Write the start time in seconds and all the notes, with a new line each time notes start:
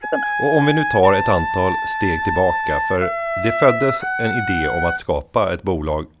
0.00 G#5
1.02 A5
3.00 E5
4.00 F#5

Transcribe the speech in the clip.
för kunden. Och om vi nu tar ett antal steg tillbaka för det föddes en idé om att skapa ett bolag